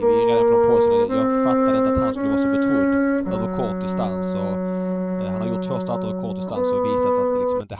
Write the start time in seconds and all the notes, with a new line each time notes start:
0.00 A#3
1.07 C4
2.14 C#4
3.24 F#3
6.53 B3